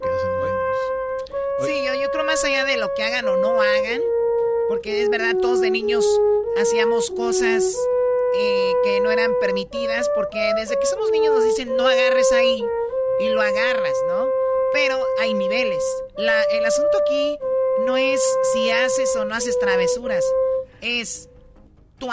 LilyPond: \new Staff \with { instrumentName = "horn" } { \time 4/4 \tempo 4 = 93 c''2 cis''2~ | cis''4 c''4 ais'4. gis'8 | fis'4 gis'4 ais'4 fis'4 | b'2. cis''8 d''8 |
e''8 cis''8 a'4 c''4. ais'8 | c''1~ | c''4 d''2 c''4~ | c''2 b'4 c''4 | }